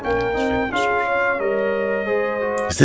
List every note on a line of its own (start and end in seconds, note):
0.00 0.35 A#3
0.00 0.33 C#4
0.00 0.70 A#4
0.00 0.71 G5
0.33 0.69 C4
0.33 0.67 D#4
0.71 1.38 C#4
0.71 1.38 F4
0.71 1.05 G#4
0.71 1.39 F5
1.05 2.06 C#5
1.38 2.05 G3
1.38 2.05 A#4
1.38 2.72 D#5
2.05 2.72 G#3
2.05 2.39 G#4
2.05 2.72 C5
2.40 2.72 F#4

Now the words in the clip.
el hemisferio sur. Este